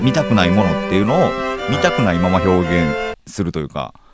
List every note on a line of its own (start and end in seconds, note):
0.00 1.06 G3
0.00 2.62 G4
0.00 1.04 B4
0.00 1.06 D5
1.06 1.58 C4
1.06 1.57 C5
1.06 1.57 E5
1.57 2.09 B3
1.57 2.09 D5
1.57 2.08 F5
2.08 2.61 C4
2.08 3.14 C5
2.08 2.60 E5
2.62 2.75 A3
2.62 3.14 A4
2.62 3.14 F5
2.75 2.88 F4
2.91 3.14 A3